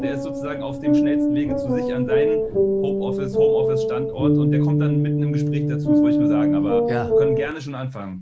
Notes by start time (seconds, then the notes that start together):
0.00 C#4
0.83 D4
1.48 C#4
1.67 B3
2.08 A3
2.54 G3
3.33 A3
4.19 D3
5.85 D4
6.68 A#3
7.08 A3